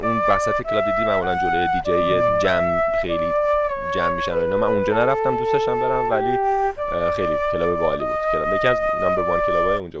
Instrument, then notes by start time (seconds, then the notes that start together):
flute
0.01 D5
0.64 E5
1.21 F#5
1.84 D5
2.44 E5
3.08 D5
3.68 C#5
4.30 B4
4.91 A4
6.10 G4
6.77 D5
7.98 D#5
9.17 D5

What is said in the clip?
اون وسط club دیدی معمولا جلوی دیجی جمع خیلی جمع میشن و اینا. من اونجا نرفتم دوست داشتم برم ولی خیلی club باحالی بود. club یکی از number one club های اونجا